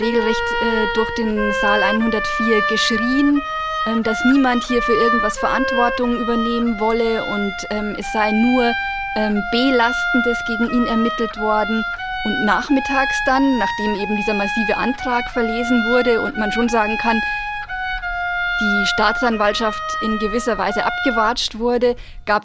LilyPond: \new Staff \with { instrumentName = "oboe" } { \time 4/4 \tempo 4 = 90 ais'2 c''4 d''4~ | d''4 dis''4 f''8 dis''8 d''4 | c''4 dis''4 f''2 | g''2 f''2 |
dis''4 f''4 fis''4 gis''4 | ais''4 gis''4. fis''8 f''4~ | f''8 fis''8 gis''4. fis''8 f''4~ | f''4 dis''2 f''4 | }